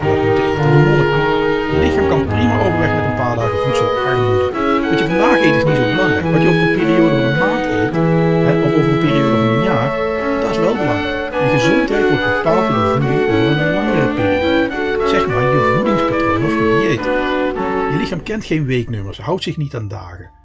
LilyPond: <<
  \new Staff \with { instrumentName = "oboe" } { \time 4/4 \tempo 4 = 106 ais'1 | gis'2 dis''2 | e''8 fis''8 gis''4 fis''4 gis''4 | fis''2 e''2~ |
e''2. fis''4 | gis''4 fis''4 e''4 fis''4~ | fis''4 g''4 fis''8 e''8 d''4 | e''8 d''8 cis''4 b'4 a'4 | }
  \new Staff \with { instrumentName = "horn" } { \time 4/4 g'4 f'8 gis'4. g'4 | dis'2 b'2 | gis'8 a'8 b'4. a'8 gis'4 | cis''4 b'8 a'8 gis'2 |
cis''2. d''8 cis''8 | b'4 a'8 b'8 cis''8 b'8 a'4 | d''8 c''8 b'4 a'4 b'4~ | b'4 a'4 fis'2 | }
  \new Staff \with { instrumentName = "viola" } { \time 4/4 dis'4 f'4 dis'4. cis'8 | b2 gis'4 fis'4 | e'2 dis'4 e'4~ | e'4 dis'4 e'2~ |
e'4 a'2. | d'8 e'8 fis'8 gis'8 a'8 g'8 fis'8 e'8 | d'4. e'8 fis'2 | e'2 d'4 cis'4 | }
  \new Staff \with { instrumentName = "double bass" } { \time 4/4 dis4 d4 dis4 dis,4 | gis,2 gis8 ais8 b4 | cis'4 b8 a8 gis8 fis8 e4 | a4 b4 e2 |
a2 cis'8 a8 d'4 | b8 cis'8 d'4 a4 d'8 cis'8 | b8 a8 b8 cis'8 d'8 cis'8 b8 a8 | gis4 a4 b4 fis4 | }
>>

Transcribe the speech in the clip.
per dag moeten eten als een monnik? Je lichaam kan prima overweg met een paar dagen voedselarmoede. Wat je vandaag eet is niet zo belangrijk. Wat je over een periode van een maand eet, hè, of over een periode van een jaar, dat is wel belangrijk. Je gezondheid wordt bepaald door de voeding over een langere periode. Zeg maar je voedingspatroon of je dieet. Je lichaam kent geen weeknummers, houdt zich niet aan dagen.